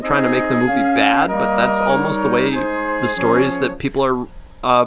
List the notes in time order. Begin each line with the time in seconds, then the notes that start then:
0.00 C4 D#4 G#4 D#5
0.65 C#4 F5
1.27 G3 A#3 A#4 D#5
1.88 D#4 C#5
2.51 G#3 G#4 C5
3.14 F3 C#4 C#5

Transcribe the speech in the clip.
trying to make the movie bad, but that's almost the way the stories that people are uh,